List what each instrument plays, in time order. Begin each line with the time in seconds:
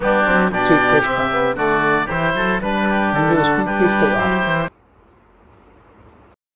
0.00 cello G3, trombone B3, oboe D4 G4
0.25 cello F#3, trombone C4
0.51 cello B2, trombone D4, oboe G4 D5
1.02 cello C3, trombone C4, oboe E5
1.32 trombone B3
1.54 cello D3, trombone A3, oboe F#4 D5
2.06 cello E3, trombone E4, oboe G4 C5
2.34 cello F#3, oboe A4
2.61 cello G3, trombone D4, oboe B4
2.89 oboe G4
3.13 cello D3, oboe A4
3.36 oboe F#4
3.65 cello G3, oboe G4 B4
4.16 cello F#3, trombone E4, oboe C5
4.45 cello E3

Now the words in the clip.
Sri Krishna. Then use me, please stay on.